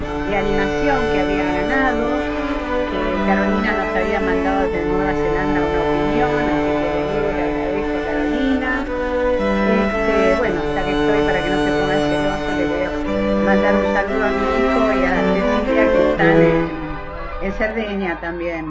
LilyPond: <<
  \new Staff \with { instrumentName = "violin" } { \time 4/4 \tempo 4 = 115 fis''1~ | fis''2 e''2~ | e''4 fis''2.~ | fis''1~ |
fis''2 e''2 | fis''1~ | fis''4 d''2 e''4~ | e''4 d''4 c''4 b'4 | }
  \new Staff \with { instrumentName = "violin" } { \time 4/4 a'1~ | a'4 b'2 a'4~ | a'1~ | a'1~ |
a'4 b'2 a'4~ | a'1~ | a'4 b'2 g'4~ | g'4 a'8 b'8 e'8 fis'8 gis'4 | }
  \new Staff \with { instrumentName = "viola" } { \time 4/4 d'1~ | d'1 | cis'4 d'2.~ | d'1~ |
d'2. cis'4 | d'1~ | d'2. c'4~ | c'4. b8 c'8 d'8 e'4 | }
  \new Staff \with { instrumentName = "cello" } { \time 4/4 d1 | d'8 cis'8 b8 a8 g4 a4~ | a4 d2.~ | d2. d'4~ |
d'8 cis'8 b4 g4 a4 | d1~ | d4 g2 c'4~ | c'4 fis8 gis8 a4 e4 | }
>>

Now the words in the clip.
de animación que había ganado, que Carolina nos había mandado desde Nueva Zelanda una opinión, así que de nuevo le agradezco a Carolina. Este, bueno, ya que estoy para que no se ponga celoso, le voy a mandar un saludo a mi hijo y a Cecilia que están en, en Cerdeña también,